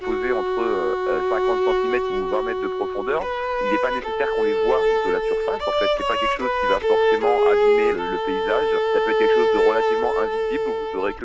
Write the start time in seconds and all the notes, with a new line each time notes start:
0.00 F#4
3.21 B4
4.03 A4
5.59 D5
5.99 C#5
6.40 B4
6.81 A4
7.21 G#4
7.97 A4